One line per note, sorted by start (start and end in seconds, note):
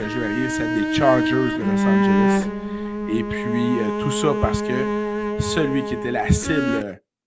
0.00 1.60 D#4
1.61 2.41 G3
2.43 6.43 G#3
6.44 6.82 C#4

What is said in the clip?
le jeu aérien, celle des Chargers de Los Angeles. Et puis, euh, tout ça parce que celui qui était la cible